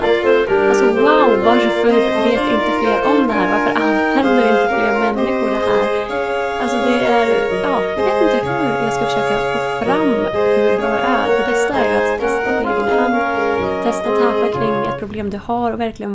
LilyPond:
<<
  \new Staff \with { instrumentName = "clarinet" } { \time 4/4 \tempo 4 = 128 d''8 c''8 ais'4 c''4 d''4 | dis''4 d''4 c''4 gis''4 | g''4 f''2 dis''4~ | dis''4 f''2. |
dis''2 f''2~ | f''4 dis''2 f''4 | fis''4 gis''4 fis''4 f''4~ | f''4 dis''2 cis''4 | }
  \new Staff \with { instrumentName = "violin" } { \time 4/4 f'4 g'4. f'4. | c''4. ais'4 a'8 ais'4~ | ais'4 c''4 ais'4 c''4~ | c''4 cis''2.~ |
cis''4 c''4 cis''2~ | cis''2 c''4 cis''4~ | cis''4 c''4 ais'4 gis'4 | ais'2 gis'2 | }
  \new Staff \with { instrumentName = "trombone" } { \time 4/4 ais8 c'8 d'4 c'4. ais8~ | ais8 a8 f'2. | dis'4 gis'4 g'8 f'8 g'4 | gis'2. ais'4~ |
ais'4 gis'2.~ | gis'4 ais'4 gis'2 | ais'4 dis'4 cis'8 dis'8 f'8 dis'8 | cis'2 c'4 f'4 | }
  \new Staff \with { instrumentName = "tuba" } { \time 4/4 ais8 a8 g4 a4 ais4 | c'4 d'8 dis'8 f'8 dis'8 d'4 | dis'4 gis4 cis'4 c'4 | gis4 cis'4. c'8 ais8 gis8 |
fis4 gis4 cis2~ | cis4 fis4 gis4 cis'8 c'8 | ais4 gis4 ais8 c'8 cis'8 c'8 | ais8 gis8 fis4 gis4 cis4 | }
>>